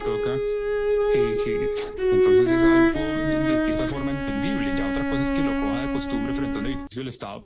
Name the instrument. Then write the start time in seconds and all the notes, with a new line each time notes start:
viola
0.00 G#4
1.98 F#4
2.45 E4
2.93 D#4
3.93 C#4